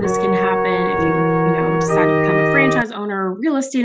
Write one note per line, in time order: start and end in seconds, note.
0.00 0.94 F#3
0.00 1.88 F#4
0.00 2.81 A#4
0.00 1.88 C#5
0.97 1.90 E3
1.88 2.82 D#3
1.88 2.81 G4
1.88 2.82 D#5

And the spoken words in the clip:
This can happen if you, you know, decide to become a franchise owner, real estate